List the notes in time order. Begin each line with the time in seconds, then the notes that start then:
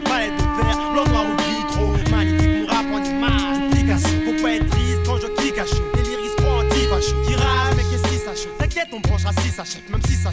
0.00 D4
2.00 D#4
2.68 C#4
4.01 D#4
4.69 G#4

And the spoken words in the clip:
palette de verre, blanc, noir ou gris trop. Magnifique mon rap en image, du Picasso. Faut pas être triste quand je kick à chaud. Déliris pro anti-facho. Tirage, mais qu'est-ce que ça chauffe T'inquiète, on branchera si ça chèque, même si ça